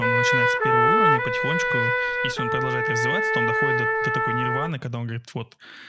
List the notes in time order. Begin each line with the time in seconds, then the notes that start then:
0.01 B4
0.60 A4
1.18 B4
2.36 A4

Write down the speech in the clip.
он начинает с первого уровня потихонечку, если он продолжает развиваться, то он доходит до, до такой нирваны, когда он говорит, вот,